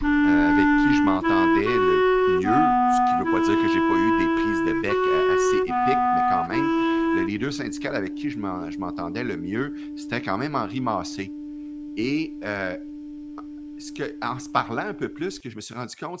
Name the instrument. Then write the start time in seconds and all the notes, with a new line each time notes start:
clarinet
0.01 D4
1.21 E4
1.63 F#4
2.43 B3
3.23 E4
4.86 F#4
5.66 B3
6.50 E4
7.28 D4